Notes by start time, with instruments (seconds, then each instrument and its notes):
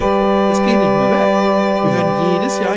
0.00 cello G3, horn G4, saxophone B4, violin D5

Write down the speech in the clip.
hervor. Das geht nicht mehr weg. Wir mhm. werden jedes Jahr